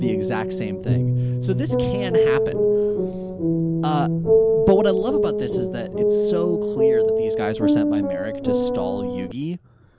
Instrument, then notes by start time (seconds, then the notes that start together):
tuba
0.00 F#3
0.87 B2
1.69 B3
2.10 A3
2.53 G#3
2.96 F#3
3.39 E3
4.25 A3
5.07 G#3
5.51 F#3
5.93 G#3
6.76 A3
7.60 D4
8.01 C#4
8.45 B3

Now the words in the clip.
the exact same thing. So this can happen. Uh, but what I love about this is that it's so clear that these guys were sent by Marik to stall Yugi,